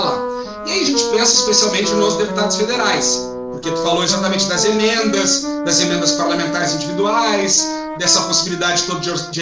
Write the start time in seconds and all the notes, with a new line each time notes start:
0.01 B3
0.44 G#3
0.91 A#3
1.34 B3
1.81 E3
2.25 F#3
2.70 B2
3.62 E3
4.07 G3
4.52 A3
4.96 C#4
5.41 D4
7.55 D#4
8.01 E4
8.47 F4